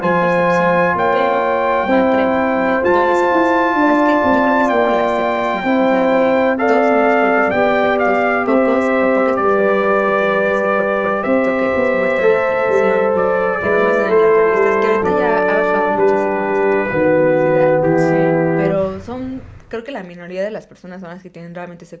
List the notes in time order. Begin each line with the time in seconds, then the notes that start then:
0.00 F3 F4 C5 G#5
0.94 A#3 C#5 G5
1.86 C4 E4 C5
2.82 F4 A5
3.31 E4
3.73 D4 D5
4.23 C4
4.68 A#3 G5
5.63 C4 E4 C5
6.58 A4 D5 F5
7.50 B3 G4 G5
7.99 F5
8.46 C4 C5 E5
9.36 G3 B4 D5
11.23 C4 C5 E5
11.75 B3
12.20 A3 A4
12.68 G3
13.13 F#3 D5
13.61 G#3 E4 B4
14.07 A3 A4 C5
14.53 G3
15.01 F#3 D4 D5
15.94 G3 G4 B4
16.90 D#3 B3 F#4
17.81 E3 E4 G4